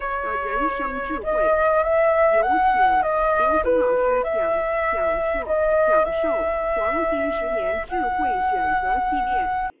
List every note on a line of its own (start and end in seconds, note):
0.00 1.21 C#5
1.23 1.83 D#5
1.83 2.42 E5
2.42 3.02 F#5
3.02 3.63 D#5
3.64 4.23 B4
4.23 5.45 E5
5.45 6.04 D#5
6.04 7.86 E5
7.88 9.70 F#5